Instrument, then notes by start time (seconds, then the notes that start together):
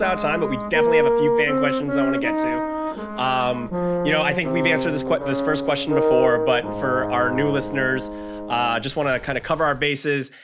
bassoon
0.00 G#3
0.72 A#3
1.45 C4
1.86 C#4
2.22 D#4
2.96 G#3
3.69 F3
4.41 C3
5.18 C#3
5.88 D#3
6.62 G#2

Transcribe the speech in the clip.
out of time, but we definitely have a few fan questions I want to get to. Um, you know, I think we've answered this que- this first question before, but for our new listeners, uh, just want to kind of cover our bases.